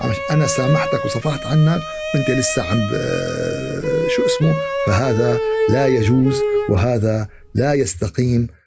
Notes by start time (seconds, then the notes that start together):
0.00 C#5
1.21 D#5
3.83 B4
4.41 C#5
5.02 A4
6.22 G#4